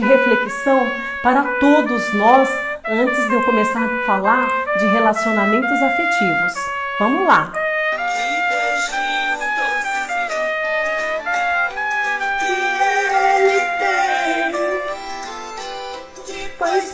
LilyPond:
\new Staff \with { instrumentName = "trumpet" } { \time 4/4 \tempo 4 = 128 b'4 cis''2 b'4 | d''2 e''8 d''8 c''4 | b'4 c''4 d''4 e''4 | f''2 cis''2 |
dis''4 f''2 g''4 | gis''4 g''8 f''8 dis''2 | f''4 gis''4 g''2 | f''2 g''4 d''4 | }